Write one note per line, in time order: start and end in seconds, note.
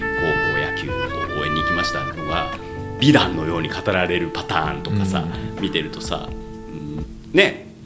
0.00 0.85 A4
0.87 1.08 B4
1.08 1.27 C#5
1.27 2.13 D5
2.16 2.58 C#5
2.58 7.06 A4